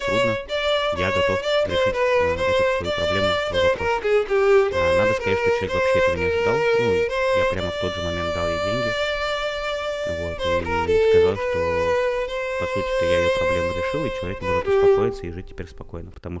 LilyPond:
\new Staff \with { instrumentName = "violin" } { \time 4/4 \tempo 4 = 127 cis''4 d''4 cis''4 d''8 c''8 | b'4 c''4 d''4. c''8 | ais'8 gis'8 g'4 c''4 ais'4 | c''4 ais'2 c''4 |
d''1~ | d''2 c''8 ais'8 a'4 | b'2 c''2~ | c''2~ c''8 b'8 g'4 | }